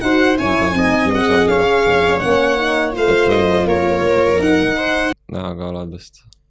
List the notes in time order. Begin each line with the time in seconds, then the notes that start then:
0.00 D#4 F#4 C5 F#5
0.36 C#4 E4 C#5 G#5
0.73 C4 D#4 D#5
1.12 G#4 F#5
1.47 C#4 C#5 F5
2.19 A#3 C#4 F#5
2.56 D#4
2.91 A3 F4 C5 F5
3.29 D#5
3.65 A#3 A#4 C#5
4.39 D#4 F#5
4.77 C5